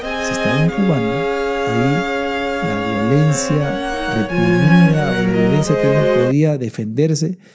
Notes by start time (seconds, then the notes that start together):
0.00 C4 G#4 D#5 G#5
0.67 C#4 C#5 F5
3.27 C4
3.60 A#3 C#4 F#5
3.93 D#4
4.29 F3 F4 G#5
4.63 C#4
4.93 F#3 A#4 F#5
5.31 A#4 D#5
5.63 G#3 G#4 C5
5.96 F#4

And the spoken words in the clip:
Se estaba incubando ahí la violencia reprimida o la violencia que él no podía defenderse,